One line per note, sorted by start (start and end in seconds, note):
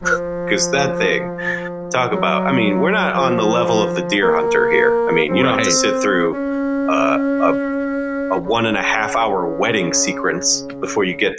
0.00 2.11 F3
2.11 3.13 F#3
3.13 4.18 F3
4.21 5.26 A#3
5.27 6.30 C4
6.30 8.41 C#4
8.43 11.32 C#3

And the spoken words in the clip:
because that thing, talk about, I mean, we're not on the level of the Deer Hunter here. I mean, you don't have to sit through uh, a a one and a half hour wedding sequence before you get